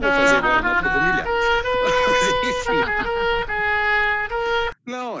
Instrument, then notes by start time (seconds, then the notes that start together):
oboe
0.01 C#4
0.41 D#4
0.62 F4
0.81 F#4
1.24 A#4
1.63 B4
2.65 A#4
2.86 G#4
3.04 A#4
3.48 G#4
4.29 A#4